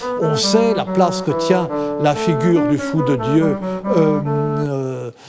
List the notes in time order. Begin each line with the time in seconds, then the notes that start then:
0.00 B3
0.21 A3
0.41 G3
0.85 F#3
1.27 E3
1.67 D3
2.13 A3
2.53 D4
2.77 C#4
2.96 B3
3.18 A3
3.39 G3
3.60 F#3
3.82 G3
4.23 A3